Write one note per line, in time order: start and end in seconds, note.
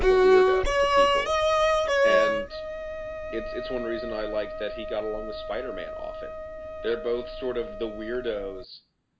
0.02 0.64 F#4
0.65 1.25 C#5
1.25 1.87 D#5
1.87 2.47 C#5
2.47 8.64 D#5